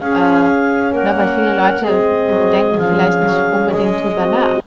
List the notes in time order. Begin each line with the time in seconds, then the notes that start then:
0.00 C#4 G#4 F5
0.92 A#3 A#4 F#5
1.82 G#3 C4 G#4 D#5
2.29 F#3
2.77 F3 C#4 F5
3.24 F#3
3.70 G#3 D#5
4.16 C4 F#4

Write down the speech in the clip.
Äh, ne? Weil viele Leute denken vielleicht nicht unbedingt drüber nach.